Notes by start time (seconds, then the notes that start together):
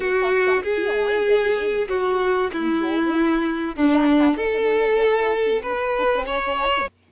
0.00 F#4
0.63 G#4
1.88 F#4
2.52 E4
3.76 D4
4.36 A4
5.62 B4
6.26 C#5